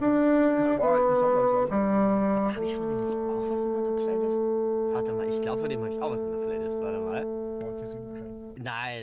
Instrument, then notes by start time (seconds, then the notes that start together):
bassoon
0.00 D4
0.80 B3
1.70 G3
2.54 A3